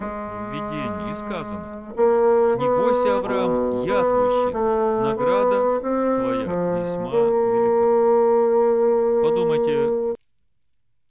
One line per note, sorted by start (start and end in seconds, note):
0.00 1.93 G#3
1.96 2.57 A#3
2.57 3.22 B3
3.24 3.87 B2
3.87 4.51 B3
4.52 5.16 A3
5.16 5.80 B3
5.82 6.45 C4
6.45 7.10 F3
7.10 10.15 A#3